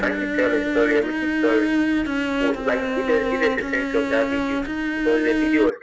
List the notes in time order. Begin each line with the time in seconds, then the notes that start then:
0.00 D4
1.02 D#4
2.05 C#4
2.54 C4
3.61 C#4
4.66 D#4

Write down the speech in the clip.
trying to tell a story, a witty story. Well, like, give us, give us a sense of that video. because the video was